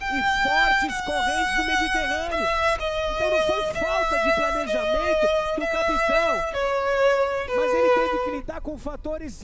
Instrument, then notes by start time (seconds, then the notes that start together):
violin
0.00 G5
0.88 F#5
2.31 E5
2.79 D#5
3.74 E5
4.66 D#5
5.60 E5
6.53 C#5
7.47 B4